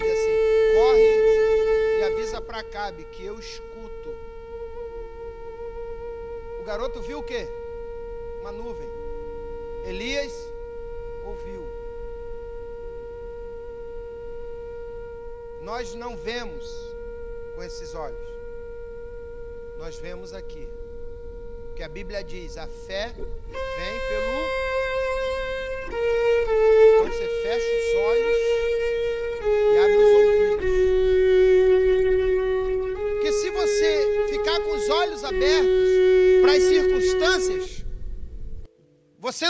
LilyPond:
\new Staff \with { instrumentName = "viola" } { \time 4/4 \tempo 4 = 51 a'2 ais'2~ | ais'1~ | ais'1~ | ais'1~ |
ais'1 | c''2 ais'8 a'8 ais'4~ | ais'4 gis'4 fis'2 | gis'2 fis'2 | }